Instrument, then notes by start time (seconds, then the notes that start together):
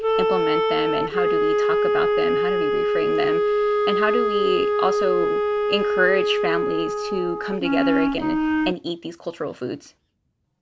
clarinet
0.00 A4
1.11 G#4
7.60 C#4
8.17 D#4